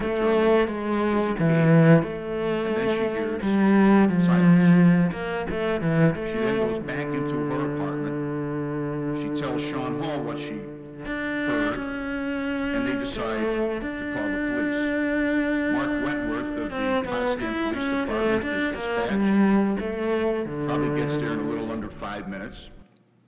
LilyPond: \new Staff \with { instrumentName = "cello" } { \time 4/4 \tempo 4 = 88 a4 gis4 e4 a4~ | a4 g4 f4. ais8 | a8 e8 a4 d2~ | d1~ |
d16 d'4 cis'2 a8.~ | a16 d'2.~ d'8.~ | d'8 c'8 b8 e'8 cis'8 a8 d'8 ais8 | g4 a4 d2 | }